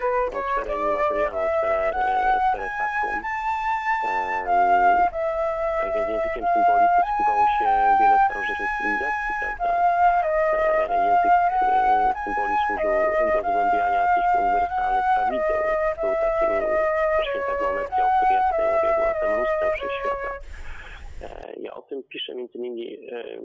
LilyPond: \new Staff \with { instrumentName = "flute" } { \time 4/4 \tempo 4 = 94 b'8 cis''8 d''4 e''4 fis''4 | gis''4 a''2 f''4 | e''2 f''4 gis''4 | g''4 gis''2 f''4 |
dis''4 f''4 fis''4 gis''4 | dis''4 f''2 fis''4 | dis''4 e''4 dis''4 cis''4 | fis''4 e''4 dis''4 cis''4 | }